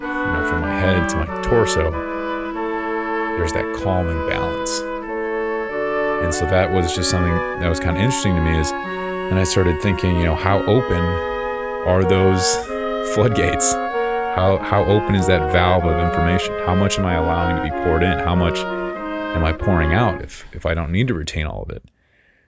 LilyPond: <<
  \new Staff \with { instrumentName = "flute" } { \time 4/4 \tempo 4 = 95 b'4. cis''8 d''2 | cis''2 b'2 | cis''4 d''4 fis''4 gis''4~ | gis''8 a''8 gis''4 ais''2~ |
ais''4 gis''2 fis''4 | dis''4 f''4 fis''4 gis''4 | fis''4 f''4 dis''4 fis''4 | f''4 dis''2 cis''4 | }
  \new Staff \with { instrumentName = "oboe" } { \time 4/4 fis'4 g'4 a'4 b'4 | a'2 b'2 | a'2. d''4 | cis''1 |
dis''2. cis''4 | dis''4 cis''2 c''4 | ais'8 c''8 cis''4 c''4 ais'4 | gis'4 ais'4 c''4 gis'4 | }
  \new Staff \with { instrumentName = "clarinet" } { \time 4/4 d'4. e'8 fis'4 e'4~ | e'1~ | e'4 fis'2.~ | fis'4 f'4 fis'2~ |
fis'4 gis'2 ais'4 | gis'2 ais'4 dis'8 f'8 | fis'4 gis'2 cis'8 dis'8 | f'8 gis'8 fis'8 f'8 dis'4 f'4 | }
  \new Staff \with { instrumentName = "bassoon" } { \time 4/4 b8 a8 g4 fis4 gis4 | a2 gis2 | a4 d2 cis'8 b8 | cis'2 fis4 fis'8 f'8 |
dis'8 cis'8 b2 ais4 | c'4 cis'8 c'8 ais4 gis4 | dis4 f8 fis8 gis4 ais8 c'8 | cis'4 fis4 gis4 cis4 | }
>>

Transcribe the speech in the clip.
you know, from my head to my torso. There's that calming balance. And so that was just something that was kind of interesting to me is then I started thinking, you know, how open are those floodgates? How how open is that valve of information? How much am I allowing to be poured in? How much am I pouring out if if I don't need to retain all of it?